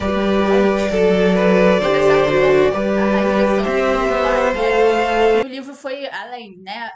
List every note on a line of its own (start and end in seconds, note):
0.00 0.90 G3
0.00 0.92 G4
0.00 0.91 B4
0.00 3.62 D5
0.91 1.80 F#3
0.91 1.35 A4
0.91 1.82 A4
1.35 1.79 B4
1.79 2.71 D3
1.79 2.27 G4
1.79 2.70 C5
2.28 2.71 F#4
2.71 3.65 G3
2.71 4.53 G4
2.71 3.62 B4
3.62 4.09 C4
3.62 5.43 C5
3.62 4.54 E5
4.09 4.54 B3
4.55 5.43 A3
4.55 5.43 A4
4.55 5.43 F5